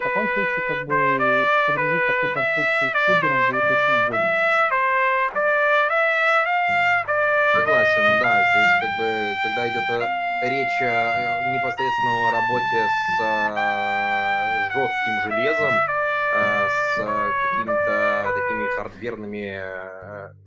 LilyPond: \new Staff \with { instrumentName = "trumpet" } { \time 4/4 \tempo 4 = 102 b'4. c''8 d''4 b'4 | e''4 d''8 c''8 d''4 e''4 | c''4 d''4 e''4 f''4 | d''4 dis''4 f''4 g''4~ |
g''4 f''2. | ais''4 a''2 g''4~ | g''4 fis''4 e''4 d''4~ | d''4 cis''4 d''4 b'4 | }